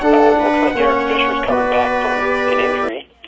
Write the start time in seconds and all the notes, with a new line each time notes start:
0.00 D4 A4 F#5
0.39 B4
0.74 A#3 C#4 C#5
1.47 B3 F#4 B4 D5
2.20 G4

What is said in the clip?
Um, looks like Eric Fisher is coming back from an injury